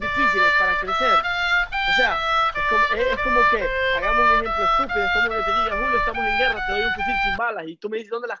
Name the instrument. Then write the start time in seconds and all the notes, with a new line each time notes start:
oboe
0.00 D5
0.86 E5
1.23 F5
1.71 G5
2.10 E5
2.54 D5
2.98 C5
3.16 D5
3.59 C5
4.01 D5
4.44 E5
4.88 F5
5.29 E5
5.70 D5
6.13 G5
6.55 F#5
6.97 G5